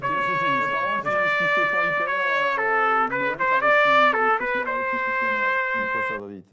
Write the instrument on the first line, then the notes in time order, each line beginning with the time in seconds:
trumpet
0.02 C#5
1.04 D5
2.06 C#5
2.57 A4
3.11 B4
3.39 C5
3.61 D5
4.13 A4
4.39 B4
4.66 C5